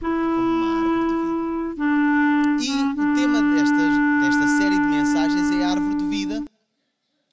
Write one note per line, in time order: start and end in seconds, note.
0.01 1.76 E4
1.76 2.64 D4
2.64 2.94 C#4
2.94 6.47 D4